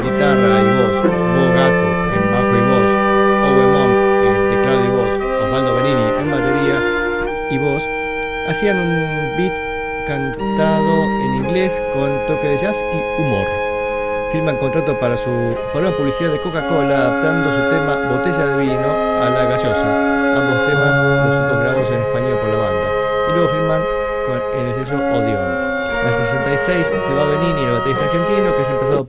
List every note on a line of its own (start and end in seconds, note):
0.00 1.06 G3
0.00 1.03 G4
0.00 2.09 C5
0.00 1.07 E5
1.06 2.09 F3
1.06 2.09 A4
1.06 5.18 D5
2.09 5.19 G3
2.09 6.23 G4
2.09 5.20 B4
5.18 5.71 C4
5.18 6.23 C5
5.18 6.22 D#5
5.74 7.28 D4
6.23 7.26 F4
6.23 11.41 A#4
6.23 7.26 F5
7.26 15.54 D#4
7.26 10.37 D#4
7.26 10.36 G5
10.37 11.41 G3
10.37 11.42 A#5
11.42 16.58 G#3
11.42 16.58 C5
11.42 15.55 G#5
15.55 25.89 G#4
15.55 16.57 D#5
16.57 18.65 C#4
16.57 18.64 C#5
16.57 18.64 F5
18.66 19.69 C4
18.66 19.70 D#5
18.66 20.19 D#5
19.70 20.72 C#4
19.70 21.75 F5
20.19 20.45 C#5
20.46 20.72 C5
20.72 21.76 C#3
20.72 21.74 C#5
21.74 24.86 G#3
21.74 24.84 C5
21.74 24.86 D#5
24.86 25.36 C#4
24.86 27.94 C#5
24.86 26.91 F5
25.36 25.88 C4
25.89 26.40 A#3
25.89 27.96 A#4
26.40 26.91 G#3
26.91 27.97 F#3
26.91 28.98 D#5
27.94 28.99 G#3
27.94 28.99 G#4
27.94 28.97 C5